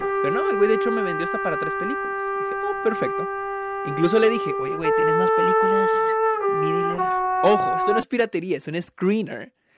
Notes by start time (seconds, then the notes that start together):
0.00 G4
4.83 A4
6.40 G4
6.97 F#4